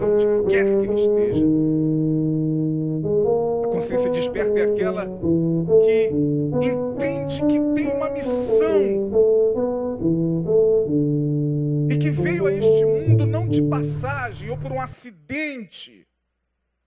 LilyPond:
\new Staff \with { instrumentName = "tuba" } { \time 4/4 \tempo 4 = 138 gis4 g4 gis4 dis4~ | dis2. gis8 ais8~ | ais4 b4 gis4 fis4 | e4 a4 d4 b4 |
cis'4 d'4 cis'4 b8 a8 | g4 a4 b4 e4 | a4 d2. | f8 g8 a4 a,4 d4 | }